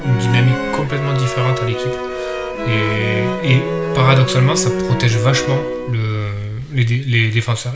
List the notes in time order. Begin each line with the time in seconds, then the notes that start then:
0.00 F#3 C#4 A#4 F#5
0.43 G#3 C5
0.86 A#3 F#4 C#5 E5
1.70 B3 B4 D#5
2.12 A#3
2.56 G#3 E4 E5
2.95 F#3 F#4 D#5
3.40 E3 G#4 C#5
4.24 F#3 F#4
4.66 A#4
4.87 E4
5.10 B2 D#4 F#4 B4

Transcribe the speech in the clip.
une dynamique complètement différente à l'équipe. Et, et paradoxalement, ça protège vachement le, les, dé- les défenseurs.